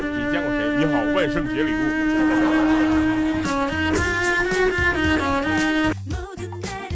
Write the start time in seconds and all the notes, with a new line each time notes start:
0.00 D4
1.46 D#4
3.43 C#4
3.68 D#4
3.97 F4
4.44 F#4
4.70 F4
4.94 D#4
5.19 C#4
5.43 D#4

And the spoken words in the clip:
你见过谁？你好，万圣节礼物。